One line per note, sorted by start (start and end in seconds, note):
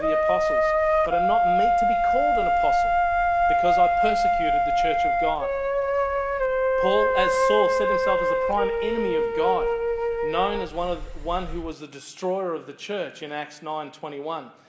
0.00 1.07 D#5
1.09 5.37 F5
5.38 6.38 C#5
6.38 8.53 C5
8.56 10.70 A#4